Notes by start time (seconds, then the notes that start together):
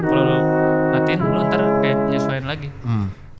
0.00 D#3 C4 D#4 F#4
1.19 C#3 G#3 C#4 E4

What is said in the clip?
Kalau lu matiin lu ntar kayak penyesuaian lagi. Hmm.